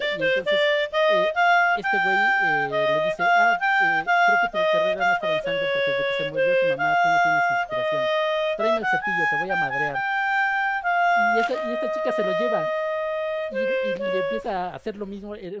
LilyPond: \new Staff \with { instrumentName = "clarinet" } { \time 4/4 \tempo 4 = 133 d''8 c''8 d''4 dis''4 f''4 | g''2 dis''4 f''4 | g''4 f''4 dis''4 f''8 dis''8 | cis''2 c''4 f''4~ |
f''4 dis''2 e''8 fis''8 | gis''4 g''8 gis''8 g''2 | f''4. dis''2~ dis''8~ | dis''2 c''4 cis''4 | }